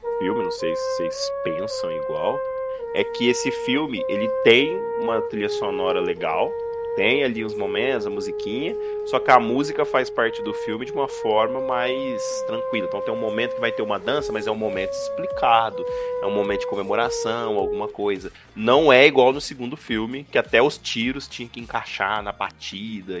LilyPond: \new Staff \with { instrumentName = "horn" } { \time 4/4 \tempo 4 = 107 ais'4 c''4 cis''4 c''4~ | c''4 ais'2 c''4 | ais'4. gis'4. ais'4~ | ais'4 gis'2.~ |
gis'2~ gis'16 ais'4 gis'8 ais'16~ | ais'16 c''2.~ c''8.~ | c''4 gis'4 cis''2 | b'2 ais'4 gis'4 | }